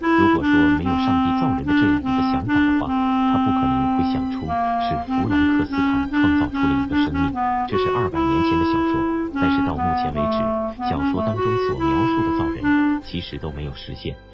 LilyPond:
\new Staff \with { instrumentName = "clarinet" } { \time 4/4 \tempo 4 = 148 e'4 d'4 c'2 | d'4 c'4 d'4 c'4~ | c'2. ais4~ | ais8 c'8 d'4 cis'4 d'4 |
cis'4 d'8 cis'8 b4 fis'4 | e'2. cis'4 | b4 a4. b8 cis'8 a8 | fis'4 e'2 d'4 | }